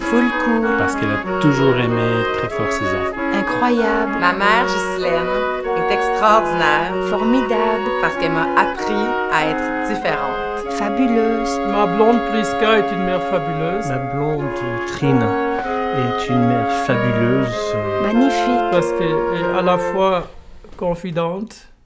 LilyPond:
<<
  \new Staff \with { instrumentName = "flute" } { \time 4/4 \tempo 4 = 96 cis''2. dis''4 | e''8 dis''8 cis''2. | dis''4 fis''4 gis''4 ais''4~ | ais''4 gis''4 fis''2~ |
fis''4 f''2.~ | f''2. cis''4 | fis''2 f''4 dis''4~ | dis''4 f''4 cis''4 c''4 | }
  \new Staff \with { instrumentName = "oboe" } { \time 4/4 gis'4 fis'8 gis'8 ais'4 c''4 | cis''4 gis'4 fis'8 gis'8 ais'4 | b'4 cis''4 b'4 ais'8 b'8 | cis''4. b'8 ais'4 gis'4 |
c''4 cis''2.~ | cis''2. gis'4 | cis''4 dis''4~ dis''16 cis''4.~ cis''16 | c''2~ c''8 ais'4 a'8 | }
  \new Staff \with { instrumentName = "clarinet" } { \time 4/4 e'8 dis'8 cis'4 fis'2 | gis'8 fis'8 e'8 dis'8 cis'4 fis'4~ | fis'2 f'4 fis'4~ | fis'4 f'4 fis'4 dis'4 |
gis'1~ | gis'2. f'4 | cis'4 gis'2 ais'4 | gis'8 g'8 f'2. | }
  \new Staff \with { instrumentName = "bassoon" } { \time 4/4 cis'8 b8 ais8 gis8 fis8 e8 dis4 | cis4 cis'8 b8 ais8 gis8 fis4 | b4 ais4 gis4 fis8 gis8 | ais8 b8 cis'4 dis'4 c'4 |
gis4 cis'2.~ | cis'2. cis4 | ais4 c'4 cis'4 g4 | gis4 a4 ais4 f4 | }
>>